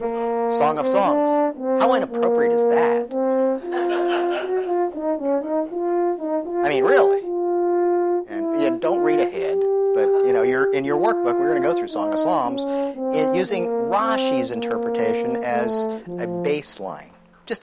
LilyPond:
\new Staff \with { instrumentName = "horn" } { \time 4/4 \tempo 4 = 116 ais4. c'8 d'4 c'4 | ais2 c'4 f'4~ | f'8 fis'8 f'8 dis'8 cis'8 dis'8 f'4 | dis'8 f'8 g'4 f'2 |
e'4 f'4 g'2~ | g'4 f'2 dis'4 | cis'4 c'4 ais4 c'4 | ais2 a4 f4 | }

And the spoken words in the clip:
Songs. Song of Songs. How inappropriate is that? I mean, really. And you don't read ahead, but you know, you're in your workbook. We're going to go through Song of Psalms it, using Rashi's interpretation as a baseline, just